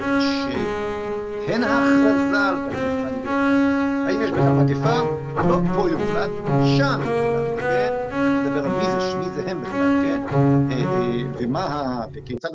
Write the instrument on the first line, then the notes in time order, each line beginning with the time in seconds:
double bass
0.00 C#4
0.55 G#3
1.63 C#4
2.73 C4
3.25 C#4
4.35 C#3
4.84 D#3
5.42 F3
5.66 F#3
5.98 G#3
6.47 C#3
7.04 A#3
7.60 B3
8.10 C#4
8.65 F#3
9.71 C#4
10.31 C#3
10.81 F#3